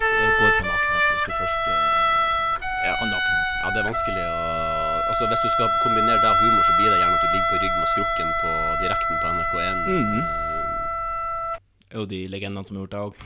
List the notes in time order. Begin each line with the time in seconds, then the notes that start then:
0.00 A4
0.62 D5
1.28 E5
2.61 F#5
3.92 E5